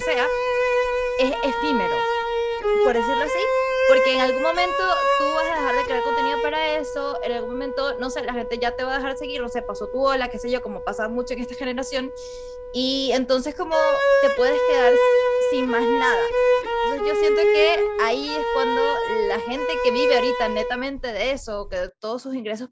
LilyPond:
\new Staff \with { instrumentName = "violin" } { \time 4/4 \tempo 4 = 92 b'2 ais'2 | gis'8 ais'8 c''2 cis''4~ | cis''8 b'8 ais'4 b'2~ | b'1~ |
b'1~ | b'4 cis''4 b'2 | ais'4 b'8 ais'8 gis'2 | ais'2 b'2 | }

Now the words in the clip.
sea, es efímero, por decirlo así, porque en algún momento tú vas a dejar de crear contenido para eso, en algún momento, no sé, la gente ya te va a dejar de seguir, no sé, pasó tu ola, qué sé yo, como pasa mucho en esta generación, y entonces como te puedes quedar sin más nada. Entonces yo siento que ahí es cuando la gente que vive ahorita netamente de eso, que todos sus ingresos